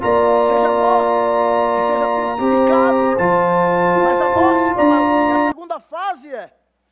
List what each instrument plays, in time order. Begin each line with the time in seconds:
0.00 tuba A#3, trombone F4, horn D5, trumpet A#5
2.37 tuba C4, trombone G4, horn C5
3.18 tuba F3, trombone F4, trumpet A5
3.95 tuba F4
4.35 tuba E4
4.74 tuba D4, horn D5, trumpet A#5